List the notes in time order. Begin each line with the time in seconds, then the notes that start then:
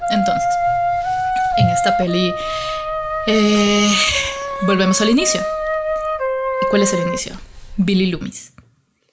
0.00 F5
1.03 F#5
1.52 F5
2.05 D#5
4.11 C#5
5.16 D#5
6.19 C5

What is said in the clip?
Entonces, en esta peli, eh, volvemos al inicio. ¿Y cuál es el inicio? Billy Loomis.